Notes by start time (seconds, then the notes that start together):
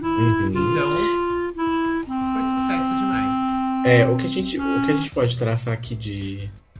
0.00 E4
0.52 F4
1.54 E4
2.06 C4
4.55 C#4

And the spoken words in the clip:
Uhum. Então, foi sucesso demais. É, o que a gente, o que a gente pode traçar aqui de,